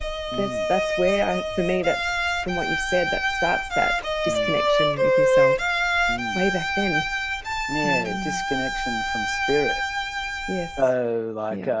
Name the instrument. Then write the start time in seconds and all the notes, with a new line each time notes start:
violin
0.01 D#5
1.83 F5
2.48 G5
3.70 F5
4.03 D#5
4.34 D5
4.97 C5
5.58 F5
6.18 G5
7.44 A5
8.04 G5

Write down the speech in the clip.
that's Mm. that's where I for me that's from what you've said that starts that disconnection with yourself Mm. way back then. Yeah, Mm. disconnection from spirit. Yes. So like Yeah.